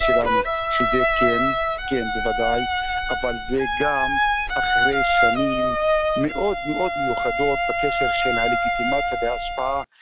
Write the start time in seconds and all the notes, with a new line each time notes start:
0.00 E5
0.24 B4
0.44 E5
1.77 F#5
3.59 G#5
4.49 F#5
4.93 F5
5.35 D#5
6.28 F5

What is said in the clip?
שלנו, שזה כן, כן בוודאי, אבל זה גם אחרי שנים מאוד מאוד מיוחדות בקשר של הלגיטימציה וההשפעה